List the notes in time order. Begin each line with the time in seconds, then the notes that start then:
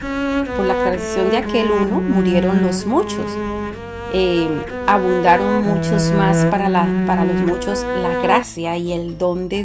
0.01 C#4
0.46 B3
0.95 A3
1.44 G#3
1.87 F#3
2.79 G#3
3.73 A#3
4.70 B3
5.64 E3
6.54 F#3
7.49 B3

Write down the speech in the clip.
por la transgresión de aquel uno murieron los muchos. Eh, abundaron muchos más para, la, para los muchos la gracia y el don de